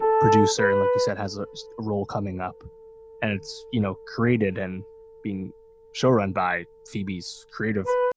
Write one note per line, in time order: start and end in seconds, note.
0.00 0.56 A4
0.57 1.15 B4
1.15 7.85 A4
7.85 8.12 B4